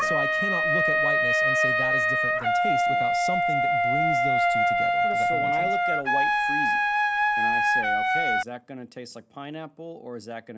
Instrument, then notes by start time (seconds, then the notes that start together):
trumpet
0.00 D#5
2.43 F5
6.04 G#5
7.83 F#5